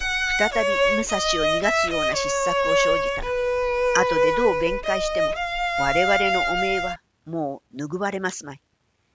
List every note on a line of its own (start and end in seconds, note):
0.00 0.51 F#5
0.51 1.04 C#5
1.09 1.62 D#5
1.62 1.89 E5
1.89 2.13 D#5
2.13 3.20 C#5
3.21 4.82 B4
4.83 5.35 D#5
5.35 6.96 F5